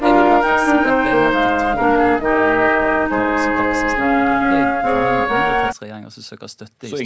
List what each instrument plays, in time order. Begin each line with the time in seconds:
0.00 bassoon D4, clarinet F4, oboe A#4, flute F5
0.41 clarinet D#4, bassoon D#4, flute G5
0.65 bassoon D4
0.83 bassoon C4, oboe C5
1.11 bassoon A#3
1.33 bassoon G#3, flute F5
1.76 bassoon A#3, clarinet D4, oboe A#4
1.98 oboe G#4
2.18 bassoon D#3, clarinet D#4, oboe G4, flute D#5
3.09 bassoon G#3, oboe G#4, flute C5
3.52 bassoon G#2
3.95 bassoon C#3, clarinet C#4, flute F5
4.40 bassoon C#4
4.82 bassoon C4, clarinet G#4, oboe C#5
5.28 bassoon A#3, clarinet A#4, flute F#5